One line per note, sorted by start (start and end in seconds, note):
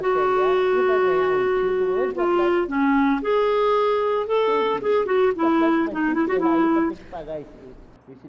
0.00 2.12 F#4
2.15 2.67 F4
2.67 3.21 C#4
3.21 4.26 G#4
4.26 4.79 A4
4.81 5.05 G#4
5.05 5.32 F#4
5.35 5.88 E4
5.91 6.14 D#4
6.14 6.27 E4
6.27 6.38 F#4
6.38 6.91 E4